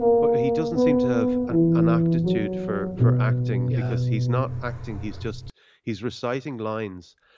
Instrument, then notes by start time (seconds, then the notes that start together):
tuba
0.00 A#3
0.75 B3
1.50 E3
2.24 F#3
2.99 B2